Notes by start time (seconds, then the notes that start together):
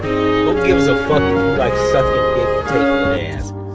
0.00 C4 D#4 G#4 D#5
0.53 C#4 F5
1.06 F#3 A#4 F#5
1.33 F5
1.59 G#3 G#4 C5 D#5
2.65 C#4 C#5 F5